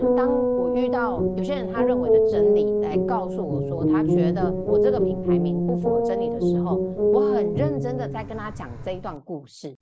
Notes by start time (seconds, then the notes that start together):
0.00 B3
1.18 F#3
1.76 B3
2.05 A3
2.31 G#3
2.92 F#3
3.49 C#3
3.80 D#3
4.06 F3
4.40 F#3
4.66 G#3
4.98 F#3
5.25 F3
5.83 A#3
6.40 F3
6.69 F#3
6.96 G#3
7.55 C#3